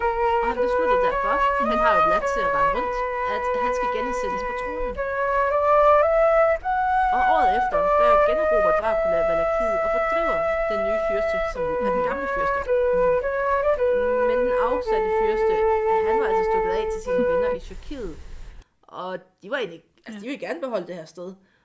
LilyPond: \new Staff \with { instrumentName = "flute" } { \time 4/4 \tempo 4 = 109 ais'4 b'4 cis''4 dis''4 | cis''4 b'2.~ | b'4 cis''4 d''4 e''4 | fis''2 d''4 dis''4 |
e''1~ | e''4 b'4 cis''4 b'4 | cis''8. d''16 b'2 a'4~ | a'2. b'4 | }